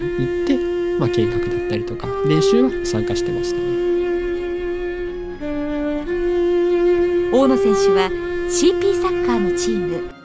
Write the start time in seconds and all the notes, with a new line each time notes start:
0.00 F4
2.02 G4
2.68 F4
5.39 D4
6.06 F4
7.40 G4
8.06 F4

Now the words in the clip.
行ってまあ見学だったりとか練習は参加してましたね。大野選手は CP サッカーのチーム